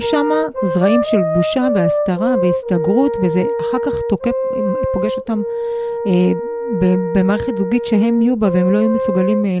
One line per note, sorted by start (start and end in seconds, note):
0.00 0.51 A#4
0.54 0.80 C5
0.80 1.04 D5
1.04 1.56 D#5
1.60 2.12 D5
2.13 2.62 C5
2.62 4.20 A#4
4.20 5.25 C5
5.26 8.41 A#4
8.41 9.47 C5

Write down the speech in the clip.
שם זרעים של בושה והסתרה והסתגרות, וזה אחר כך תוקף, פוגש אותם אה, במערכת זוגית שהם יהיו בה והם לא יהיו מסוגלים אה,